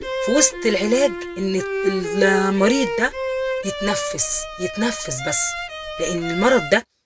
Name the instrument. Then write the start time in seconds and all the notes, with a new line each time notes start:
violin
0.02 C5
0.51 F4
1.57 G4
2.02 G#4
2.56 A#4
3.12 C5
3.63 D5
4.18 D#5
5.17 F5
5.68 D#5
6.21 F5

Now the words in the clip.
في وسط العلاج إن المريض ده يتنفس يتنفس بس لأن المرض ده